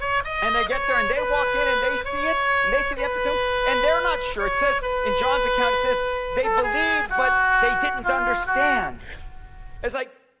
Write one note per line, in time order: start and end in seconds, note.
0.00 0.23 C#5
0.24 0.70 D#5
0.70 1.15 C#5
1.16 2.04 B4
2.04 2.96 C#5
2.96 4.34 B4
4.39 4.82 C#5
4.82 6.42 B4
6.43 6.62 A4
6.62 7.08 G#4
7.09 8.01 F#4
8.04 8.46 F4
8.46 8.91 F#4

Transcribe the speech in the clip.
And they get there and they walk in and they see it and they see the empty tomb and they're not sure. It says in John's account, it says they believed, but they didn't understand. It's like